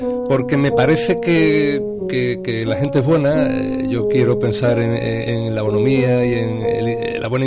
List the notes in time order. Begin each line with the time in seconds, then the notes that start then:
0.00 B3
0.68 A#3
1.34 G#3
1.98 F#3
2.65 C#4
3.33 C4
3.96 G#3
4.64 C#4
5.65 G#3
5.95 B3
6.61 A#3